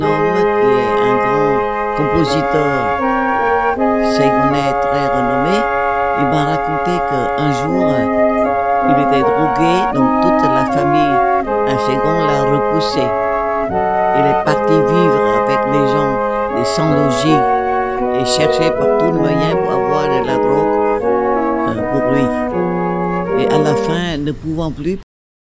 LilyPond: <<
  \new Staff \with { instrumentName = "flute" } { \time 4/4 \tempo 4 = 80 dis''2. f''4 | g''4 gis''4 f''2~ | f''2~ f''16 dis''4 f''8.~ | f''16 fis''4 gis''4 f''4 dis''8.~ |
dis''4~ dis''16 e''4 fis''4 dis''8.~ | dis''2 e''4 fis''4 | dis''4 e''8 dis''8 cis''4 b'4 | cis''4 dis''4 cis''2 | }
  \new Staff \with { instrumentName = "flute" } { \time 4/4 c''2. cis''4~ | cis''4 dis''4 cis''2~ | cis''2~ cis''16 dis''4 cis''8.~ | cis''4~ cis''16 dis''4 cis''4 c''8.~ |
c''4~ c''16 cis''4 dis''4 c''8.~ | c''2 cis''2 | b'4. gis'8 ais'4 gis'4 | fis'8 e'8 dis'4 gis'4 ais'4 | }
  \new Staff \with { instrumentName = "saxophone" } { \time 4/4 gis'1 | ais'4 gis'2.~ | gis'1~ | gis'16 ais'4 dis'4 f'8 fis'8 gis'8.~ |
gis'2~ gis'16 a'4 gis'8.~ | gis'2. fis'4~ | fis'4 b4 fis'4 dis'4 | cis'4 b2 ais4 | }
  \new Staff \with { instrumentName = "tuba" } { \time 4/4 gis2. cis'4 | c'8 ais8 c'4 cis'2~ | cis'2~ cis'16 c'4 cis'8 c'16~ | c'16 ais4 c'4 cis'4 gis8.~ |
gis4~ gis16 cis'4 fis4 gis8.~ | gis2 cis'8 b8 ais4 | b8 ais8 gis8 e8 fis4 gis4 | ais4 b4 f4 g4 | }
>>